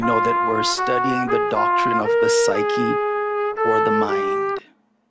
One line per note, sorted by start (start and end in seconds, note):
0.01 0.77 F4
0.77 1.28 F#4
1.28 1.53 G#4
1.55 2.03 F4
2.03 2.54 A#4
2.54 3.55 G#4
3.56 4.07 A4
4.08 4.59 G4